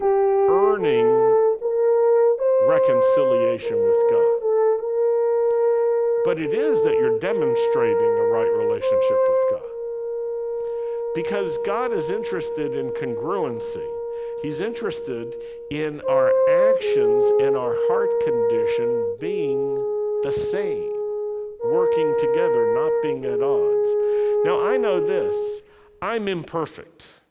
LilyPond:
\new Staff \with { instrumentName = "horn" } { \time 4/4 \tempo 4 = 75 g'4 a'4 ais'4 c''4~ | c''8 ais'4 a'8 ais'2 | a'4 ais'2 c''4 | ais'1~ |
ais'1 | c''4 gis'4 ais'2 | gis'2. ais'4~ | ais'4 gis'2. | }